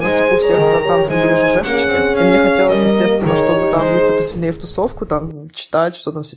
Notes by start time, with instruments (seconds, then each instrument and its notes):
0.00 double bass G#3, horn D#4 C5, violin G#5
0.28 horn G#4
0.41 horn C#5, violin A#5
0.51 horn D#5
0.58 double bass D#3
0.81 horn G4 C#5
1.07 double bass G#3, horn D#4 C5, violin G#5
1.61 double bass A#3, horn C#4 G#4, violin F#5
1.87 double bass C4
2.13 double bass C#4, violin F5
2.68 double bass G3, horn A#4, violin D#5
2.96 horn A#3
3.19 double bass D#3, horn D#4 G#4
3.26 violin C#5
3.51 horn G4
3.76 double bass G#3, horn G#4, violin C5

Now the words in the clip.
У нас, типа, у всех на танцах были ЖЖшечки. И мне хотелось, естественно, чтобы там влиться посильнее в тусовку, там читать, что там все